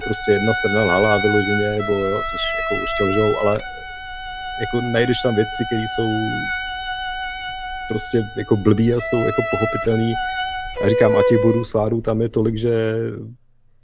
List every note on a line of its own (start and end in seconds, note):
0.00 1.79 F#5
1.79 3.58 E5
3.58 8.95 F#5
8.98 9.88 E5
9.88 10.76 F#5
10.76 11.65 B4